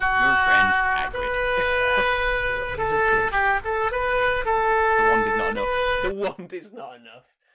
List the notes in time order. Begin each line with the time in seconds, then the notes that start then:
0.00 F#4
1.13 B4
2.78 A4
3.31 G4
3.64 A4
3.91 B4
4.45 A4
5.55 B4